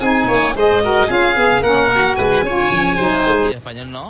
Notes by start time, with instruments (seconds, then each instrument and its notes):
0.00 tuba C4, saxophone D#4, oboe G#4, violin G#5
0.27 tuba A#3, oboe C#5
0.55 tuba G#3, saxophone G#4, oboe C5, violin D#5
0.82 saxophone F#4, oboe A#4
1.07 tuba C#4, saxophone F4, oboe G#4, violin F5
1.36 tuba B3, saxophone G#4
1.60 tuba A#3, saxophone C#4, oboe A#4, violin F#5
1.91 saxophone F#4
2.15 tuba G#3, oboe B4, violin G#5
2.42 tuba C#4, saxophone F4, oboe C#5
2.70 tuba F3, saxophone C#4
2.96 tuba F#3, saxophone D#4, oboe C5
3.26 tuba G#3